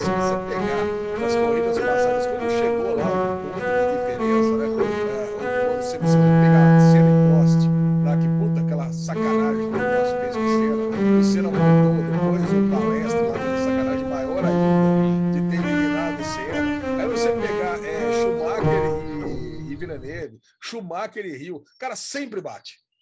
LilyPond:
\new Staff \with { instrumentName = "double bass" } { \time 4/4 \tempo 4 = 100 fis4 gis4 ais4 b4 | ais4 fis4 b4 a4 | gis4 b4 e2~ | e2.~ e16 a8.~ |
a16 b4 a4 g4 e8.~ | e16 f8 g8 a8 ais8 c'4.~ c'16 | f2 d'4 dis'8 d'8 | c'8 ais8 gis4 ais4 dis4 | }